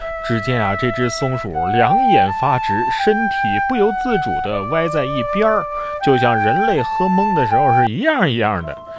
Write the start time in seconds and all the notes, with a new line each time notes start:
0.00 E5
1.52 F#5
1.89 G5
2.26 A5
2.98 G5
3.72 F#5
4.50 D5
6.00 G5
6.76 A5
7.50 G5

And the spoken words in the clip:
只见啊，这只松鼠两眼发直，身体不由自主地歪在一边儿，就像人类喝懵的时候是一样一样的。